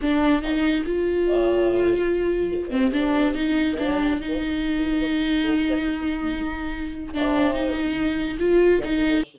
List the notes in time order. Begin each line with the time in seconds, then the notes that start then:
0.01 D4
0.42 D#4
0.85 F4
2.70 C4
2.92 D4
3.34 D#4
3.78 D4
4.21 D#4
7.13 D4
7.53 D#4
8.39 F4
8.83 D#4